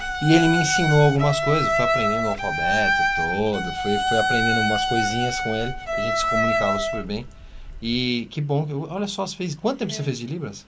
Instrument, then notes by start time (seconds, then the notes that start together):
violin
0.00 F#5
1.19 E5
2.38 G5
3.52 F#5
5.86 E5